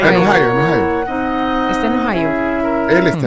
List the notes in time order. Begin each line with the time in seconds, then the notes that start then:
0.00 A#3 F#4 C#5 F#5
0.50 E4
1.06 C4 D#4 D#5
2.10 C#4 E4 G#4 E5
2.63 A#4